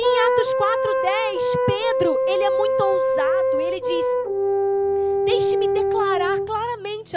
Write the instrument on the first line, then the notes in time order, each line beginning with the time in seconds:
horn
0.01 B4
0.45 C5
1.34 B4
1.80 C5
3.81 B4
4.25 G4